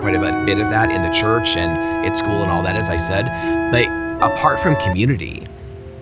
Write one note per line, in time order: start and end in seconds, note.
0.00 0.77 D#4
0.00 0.75 F#4
0.00 4.18 B4
0.00 0.78 F#5
0.75 4.93 E4
0.75 2.29 E4
0.75 4.19 G#5
2.29 3.41 E3
3.41 4.17 E4
4.18 4.94 C#4
4.18 4.94 C#5
4.18 4.94 A5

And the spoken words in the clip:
quite a bit of that in the church and at school and all that, as I said. But apart from community,